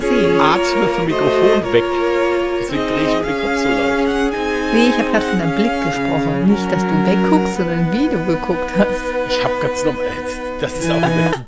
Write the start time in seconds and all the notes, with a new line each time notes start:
0.00 C#4 F4 G#4 C#5
0.52 A#3 A#4
1.07 A3 F#4 C5 D#5
1.62 A#3 F4 A#4 C#5
2.67 C4 D#4 G#4 D#5
3.23 C#4 F5
4.06 F#5
4.31 C4 D#4 G#5
5.14 F#5
5.38 C#4 F5
5.94 C#3
6.47 F#3 A#4 F#5
7.53 B3 D#4 B4
10.80 E3 E4 G#5
11.07 D#4